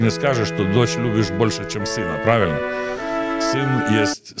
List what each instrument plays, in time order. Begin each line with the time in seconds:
0.00 cello E3 E4, trumpet G#4, clarinet B4
1.78 cello A3, trumpet A4, clarinet C#5
2.37 cello B3 F#4, trumpet B4, clarinet D5
2.97 cello C#4 E4, trumpet A4, clarinet E5
3.56 cello D4, clarinet F#5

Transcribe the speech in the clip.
не скажешь, что дочь любишь больше, чем сына, правильно? Сын есть